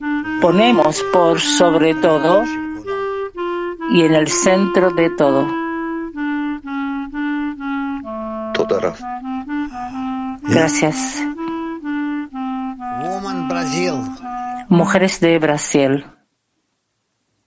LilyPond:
\new Staff \with { instrumentName = "clarinet" } { \time 4/4 \tempo 4 = 127 d'8 dis'8 f'4 g'4 d'4 | dis'2 g'4 f'4 | e'4 f'2 e'4~ | e'4 d'4 cis'4 d'4 |
cis'4 a2 b8 c'8 | d'8 b8 c'4 d'4 c'8 d'8 | e'4 d'4 c'4 b4 | c'2 b4 g4 | }